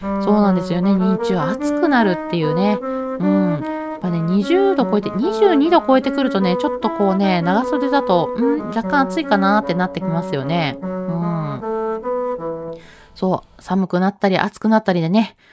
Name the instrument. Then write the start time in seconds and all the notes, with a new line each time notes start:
bassoon
0.01 G3
0.40 F#3
0.81 G3
0.98 A3
1.17 A#3
1.38 C4
1.58 D4
1.97 D#4
2.40 B3
2.80 C4
3.20 D4
3.59 D#4
4.02 G#3
4.39 C#4
4.79 F#3
5.01 G#3
5.21 A3
5.63 G#3
5.99 C#4
6.38 B3
6.80 E4
7.21 D#4
7.40 C#4
7.59 B3
8.39 A#3
8.57 G#3
8.82 F#3
9.21 C#4
9.60 C#3
9.99 F#3
10.39 C#3
10.81 F#3
11.19 G#3
11.60 A3
12.01 B3
12.37 E3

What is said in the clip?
そうなんですよね、日中暑くなるっていうね。うん。っぱね、20度超えて、22度超えてくるとね、ちょっとこうね、長袖だと、ん若干暑いかなってなってきますよね。うん。そう、寒くなったり暑くなったりでね、